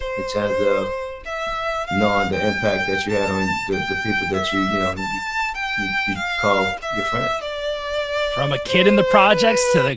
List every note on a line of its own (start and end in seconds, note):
0.00 1.23 C5
1.25 1.86 E5
1.86 2.31 F5
2.31 3.08 G5
3.08 3.70 A5
3.72 4.33 G5
4.33 4.95 E5
4.96 5.54 A5
5.54 6.15 G5
6.15 6.77 F5
6.82 7.41 E5
7.41 8.65 D5
8.67 9.28 C5
9.28 9.90 B4